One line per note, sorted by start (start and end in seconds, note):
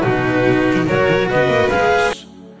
0.00 0.87 B2
0.00 0.86 D#4
0.00 0.86 F#4
0.00 0.84 B4
0.86 1.30 F#3
0.86 1.70 F#4
0.86 1.28 A#4
0.86 1.30 C#5
1.30 1.47 B3
1.30 2.13 B4
1.30 1.69 D#5
1.47 1.68 A#3
1.69 2.12 G#3
1.69 2.13 G#4
1.69 2.11 F5